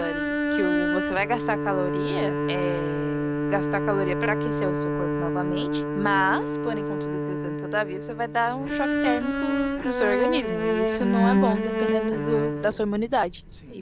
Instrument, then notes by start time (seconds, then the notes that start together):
cello
0.00 D4
1.17 D3
8.68 D4
9.21 C#4
9.84 B3
10.41 A3
10.99 G3
11.56 A3
12.11 D3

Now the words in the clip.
ali, que o, você vai gastar caloria, é, gastar caloria para aquecer o seu corpo novamente, mas, porém, contudo, entretanto, todavia, você vai dar um choque térmico no seu organismo, e isso não é bom dependendo do- da sua imunidade. Sim, e